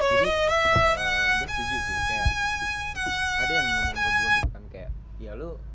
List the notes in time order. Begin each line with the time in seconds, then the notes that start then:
0.00 C#5
0.24 D#5
0.49 E5
0.97 F#5
1.48 G#5
2.95 F#5
3.95 G#5